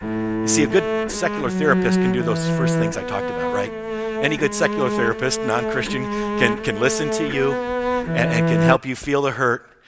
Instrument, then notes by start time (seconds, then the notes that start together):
cello
0.01 A2
0.70 A3
1.12 G#3
1.45 F#3
2.18 E3
2.93 B3
3.65 A3
4.40 G#3
5.12 A3
5.87 G#3
6.57 A3
7.32 B3
8.06 E3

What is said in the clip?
You see, a good secular therapist can do those first things I talked about, right? Any good secular therapist, non Christian, can, can listen to you and, and can help you feel the hurt